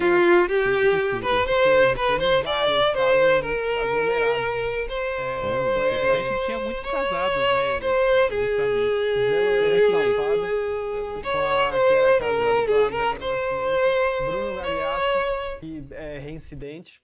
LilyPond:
\new Staff \with { instrumentName = "violin" } { \time 4/4 \tempo 4 = 123 f'4 g'4. b'8 c''4 | b'8 c''8 d''4 c''4 ais'4~ | ais'2 c''2~ | c''2 cis''2 |
c''4 gis'2.~ | gis'2. cis''4 | c''4 ais'4 gis'8 ais'8 c''4~ | c''2 cis''2 | }